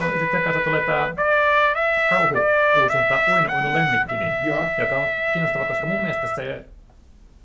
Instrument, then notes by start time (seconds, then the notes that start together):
trumpet
0.00 B4
1.17 D5
1.74 E5
2.34 D5
2.89 E5
3.47 F#5
4.08 E5